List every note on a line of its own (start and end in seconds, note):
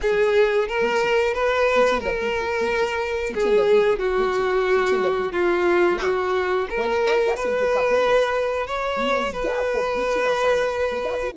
0.01 0.68 G#4
0.68 1.34 A#4
1.34 2.00 B4
2.00 3.33 A#4
3.34 3.98 G#4
3.98 5.32 F#4
5.32 5.98 F4
6.01 6.68 F#4
6.69 7.35 A#4
7.35 8.66 B4
8.66 9.32 C#5
9.32 11.32 B4